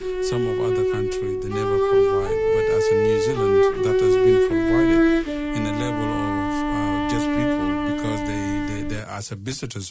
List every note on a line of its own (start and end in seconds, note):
0.00 1.50 F#4
1.50 2.25 G4
2.25 3.35 A4
3.35 3.73 G4
3.75 4.49 F#4
4.49 5.24 E4
5.24 8.99 D4